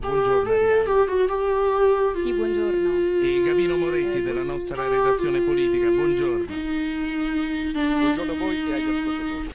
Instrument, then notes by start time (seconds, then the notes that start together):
viola
0.03 G4
0.46 A4
0.86 G4
1.07 F#4
1.28 G4
2.14 F4
4.76 G4
5.18 F4
6.48 D#4
7.74 D4
8.17 D#4